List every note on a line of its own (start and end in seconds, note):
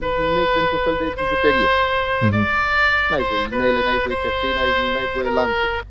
0.01 1.17 B4
1.17 2.31 C5
2.31 3.18 D5
3.18 3.47 C5
3.51 4.09 B4
4.09 5.24 C5
5.24 5.83 A#4